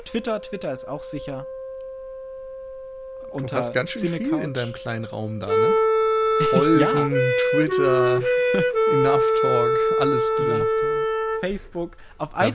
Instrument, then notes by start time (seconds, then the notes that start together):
clarinet
0.00 C5
5.46 A4
7.11 B4
7.67 F#4
8.21 B4
8.73 A4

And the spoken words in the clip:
Twitter, Twitter ist auch sicher. Du hast ganz schön Cinecouch. viel in deinem kleinen Raum da, ne? Folgen, ja. Twitter, Enough Talk, alles drin. Enough Talk. Facebook, auf da iTunes.